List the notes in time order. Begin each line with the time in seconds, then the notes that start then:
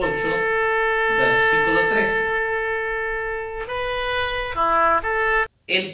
0.01 A4
3.67 B4
4.55 E4
5.03 A4